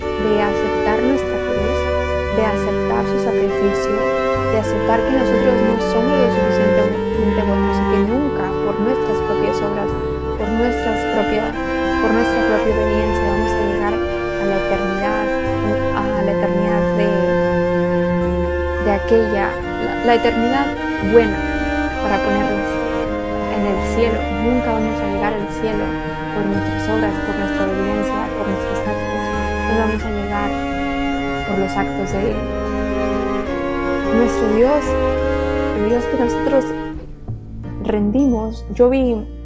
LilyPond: <<
  \new Staff \with { instrumentName = "violin" } { \time 4/4 \tempo 4 = 52 d''2. e''4 | c''4 d''8 c''8 ais'4 a'4~ | a'4 f''4 g''4 a''4 | g''2 a''2~ |
a''4 f''4 g''2 | f''2 g''2~ | g''4 gis''4 f''2 | dis''4 cis''4 c''4 ais'4 | }
  \new Staff \with { instrumentName = "violin" } { \time 4/4 a'4 b'2 c''4 | a'2~ a'8 g'8 fis'4~ | fis'4 a'4 c''2 | d''4 c''2.~ |
c''4 ais'2 c''4~ | c''4 ais'2. | c''2 gis'2~ | gis'8 g'8 f'8 g'8 gis'2 | }
  \new Staff \with { instrumentName = "viola" } { \time 4/4 fis'2 g'2 | e'4 d'2.~ | d'2 e'4 f'4~ | f'4 e'4 f'2~ |
f'2 dis'2~ | dis'4 d'4 dis'2~ | dis'2 cis'2 | c'4 cis'4 dis'2 | }
  \new Staff \with { instrumentName = "cello" } { \time 4/4 d'4 b4 g4 c'4 | a8 g8 fis4 g4 d4~ | d4 d'4 c'8 ais8 a4 | ais4 c'4 f2 |
f'4 d'4 dis'8 d'8 c'8 ais8 | gis4 ais4 dis4 dis'8 d'8 | c'8 ais8 gis4 cis'4 cis4 | gis4 ais4 c'8 cis'8 dis'4 | }
>>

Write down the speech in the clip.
de aceptar nuestra cruz, de aceptar su sacrificio, de aceptar que nosotros no somos lo suficientemente buenos y que nunca por nuestras propias obras, por, nuestras propia, por nuestra propia obediencia vamos a llegar a la eternidad, a la eternidad de, de aquella, la, eternidad buena, para ponerla así, en el cielo. Nunca vamos a llegar al cielo por nuestras obras, por nuestra obediencia, por nuestros actos. Nos vamos a llegar por los actos de Él. Nuestro Dios, el Dios que nosotros rendimos, yo vi